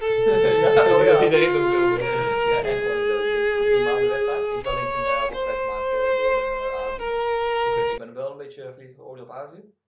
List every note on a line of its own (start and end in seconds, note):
0.00 1.32 A4
1.32 1.99 F4
1.99 2.63 A#4
2.63 4.63 G#4
4.64 5.31 C#5
5.32 6.98 C5
6.98 7.98 A#4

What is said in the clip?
Ik ja, denk oh, dat ja. iedereen dat wil, bro. ja, echt gewoon. Ik, dat, ik denk drie maanden weggaan. Ik zou denk een uh, rondreis maken door uh, Azië, man. Oké, Ik ben wel een beetje verliefd geworden op Azië.